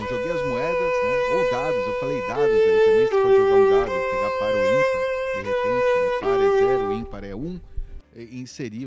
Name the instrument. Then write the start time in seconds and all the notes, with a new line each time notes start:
violin
0.00 B4
2.34 A4
3.11 G4
3.87 C5
5.44 B4
6.23 G4